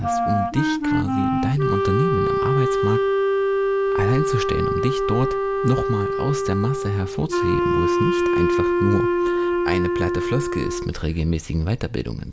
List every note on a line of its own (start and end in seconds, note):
0.00 0.52 A#3
0.52 0.78 D#4
0.78 1.03 D4
1.03 1.55 C4
1.56 7.29 G4
7.29 10.94 F4